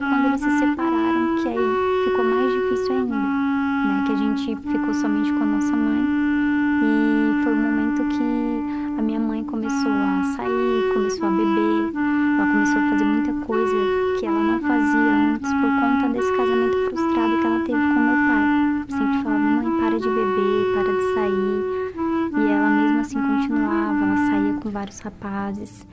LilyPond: \new Staff \with { instrumentName = "clarinet" } { \time 4/4 \tempo 4 = 78 cis'8 d'8 e'4 fis'2 | cis'2 d'2~ | d'1~ | d'8 cis'4 fis'4 e'4 d'8~ |
d'4. fis'4 e'8 d'4 | cis'4 fis'4 e'4 d'4~ | d'8 cis'8 d'8 e'8 fis'2~ | fis'8 e'8 d'4 cis'8 d'16 e'16 d'4 | }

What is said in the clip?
quando eles se separaram que aí ficou mais difícil ainda, né? Que a gente ficou somente com a nossa mãe. E foi um momento que a minha mãe começou a sair, começou a beber, ela começou a fazer muita coisa que ela não fazia antes por conta desse casamento frustrado que ela teve com meu pai. Sempre falava: "Mãe, para de beber, para de sair". E ela mesmo assim continuava, ela saía com vários rapazes.